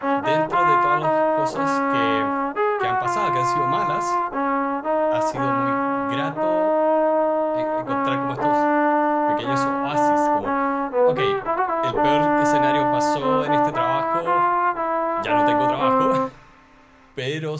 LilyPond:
\new Staff \with { instrumentName = "trombone" } { \time 4/4 \tempo 4 = 118 cis'8 dis'8 f'4 dis'4 cis'4~ | cis'4 gis'8 fis'8 f'2~ | f'8 cis'4 dis'4 cis'4.~ | cis'8 dis'2. cis'8~ |
cis'8 d'2 cis'4 d'8~ | d'8 cis'4 b8 g'8 e'16 fis'16 e'8 d'8~ | d'2 c'8 d'8 e'4 | f'4 e'4 d'4 c'4 | }